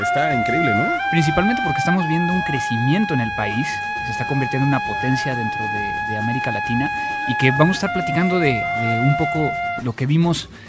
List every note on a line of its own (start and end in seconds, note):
0.00 0.98 F5
0.98 1.96 G5
1.99 7.84 G#5
7.84 9.81 F5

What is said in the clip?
Está increíble, ¿no? Principalmente porque estamos viendo un crecimiento en el país, se está convirtiendo en una potencia dentro de, América Latina y que vamos a estar platicando de un poco lo que vimos